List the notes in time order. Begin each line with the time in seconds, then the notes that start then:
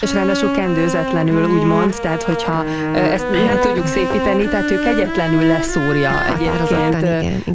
0.01 C#4
0.63 C4
1.29 G#3
1.89 A#3
2.53 D#3
3.17 B3
3.78 C4
4.44 D4
5.05 E4
5.68 F4
6.32 A#3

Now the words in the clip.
És ráadásul kendőzetlenül úgymond, tehát hogyha ezt hát, nem tudjuk szépíteni, tehát ő kegyetlenül leszúrja egyébként igen, igen.